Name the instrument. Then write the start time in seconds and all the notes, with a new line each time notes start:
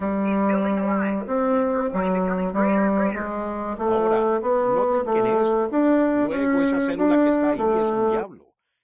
bassoon
0.00 G3
1.27 C4
1.93 F#3
2.53 G3
3.13 G#3
3.78 A3
4.41 B3
5.05 A3
5.71 D4
6.30 C#4
6.97 D4
7.57 A3